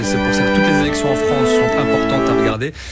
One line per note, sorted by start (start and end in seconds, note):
0.00 0.83 G3
0.00 1.27 D4
0.00 0.85 B4
0.00 0.86 G5
0.83 1.68 A3
0.83 2.11 A4
0.83 2.54 E5
1.27 1.69 B3
1.70 2.54 A2
1.70 2.54 C#4
2.15 2.54 G4